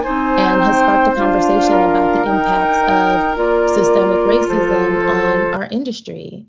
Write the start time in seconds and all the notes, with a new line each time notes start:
0.00 D#4 C5 G#5
0.07 C4
0.58 G5
1.15 D4 F4 F5
1.70 A#4
2.25 D#4 G5
3.35 A#3 F4 D5
4.47 F3 A4 C5